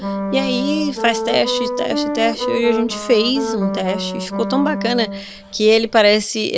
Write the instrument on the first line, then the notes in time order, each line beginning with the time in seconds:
bassoon
0.00 G3
0.94 A3
1.41 B3
1.88 D4
2.38 B3
2.61 A3
2.89 G#3
3.33 A3
3.59 G3
3.82 F#3
4.29 G3